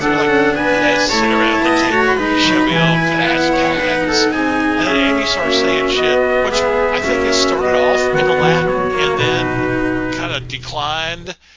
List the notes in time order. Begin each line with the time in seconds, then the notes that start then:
0.00 D4 A4 F#5
0.26 C#4
0.53 B3 B4 G#5
1.09 A3 E4 C#5 A5
1.61 B3 D#5
1.89 A3 F#4 C#5
2.06 B5
2.15 G#3 D#4 B4
2.44 F#3
2.68 E3 E4 G#5
3.24 B3 F#5
3.52 C#5
3.78 D#4 B4
4.07 A4
4.31 C4 G#4 G#5
4.85 C#4 E5
5.42 A#3 F#4
5.94 B3 D#5
6.48 G#3 G#4 E5
7.03 A#3 C#4 F#4
7.58 B3 D#5
8.13 D#3 F#5
8.38 E3
8.64 F#3 C#5
8.91 A#3
9.17 B2 D#4 B4